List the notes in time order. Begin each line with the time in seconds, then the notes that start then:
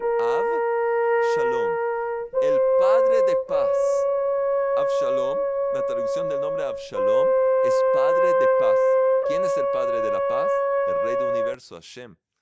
0.00 A#4
2.33 C5
3.47 C#5
6.93 C5
9.23 C#5